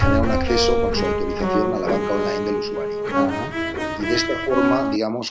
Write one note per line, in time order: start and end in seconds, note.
0.00 0.23 C#4
0.25 0.46 C4
0.46 0.93 A#3
0.94 1.41 G#3
1.41 1.88 F#3
1.90 3.08 G#3
3.11 3.29 C#4
3.29 3.51 D#4
3.51 3.75 E4
3.77 4.01 D#4
4.02 4.49 E4
4.50 4.96 C#4